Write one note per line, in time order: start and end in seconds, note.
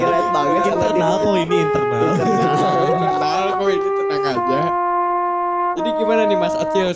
0.00 0.72 F4
0.74 1.46 D#4
1.49 2.20 G#4
2.20 3.64 F#4
3.64 4.34 G4
4.34 5.77 F4
5.77 6.85 D#4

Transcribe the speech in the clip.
Relate banget internal kok ini internal kenal kok ini tenang aja jadi gimana nih Mas Acil